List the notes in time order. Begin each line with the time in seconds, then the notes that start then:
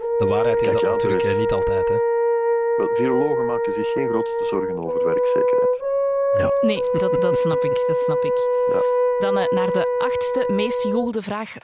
0.00 A#4
4.85 B4
5.79 C#5
6.75 B4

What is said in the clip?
de waarheid is Kijk, dat ja, natuurlijk is... niet altijd. Hè? Wel, virologen maken zich geen grote zorgen over werkzekerheid. Ja. Nee, dat, dat snap ik. Dat snap ik. Ja. Dan uh, naar de achtste meest gegoogelde vraag.